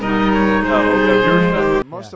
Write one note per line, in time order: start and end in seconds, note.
0.00 0.60 G3
0.00 1.22 D#4
0.00 0.61 A#4
0.00 0.32 D#5
0.33 0.63 C#5
0.60 0.91 G#3
0.60 1.56 G#4
0.60 1.82 C5
0.92 1.23 G3
1.22 1.53 F3
1.22 1.82 G#3
1.53 1.82 D#3
1.53 1.82 G4